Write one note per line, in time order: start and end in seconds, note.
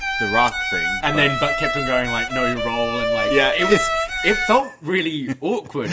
0.00 0.51 G5
0.51 1.02 F#5
1.03 2.03 E5
2.03 2.29 F#5
2.30 2.55 E5
2.56 3.58 D5
3.58 4.08 E5
4.08 4.59 F#5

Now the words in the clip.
the Rock thing, and but- then but kept on going like know your role and like Yeah. it was it felt really awkward.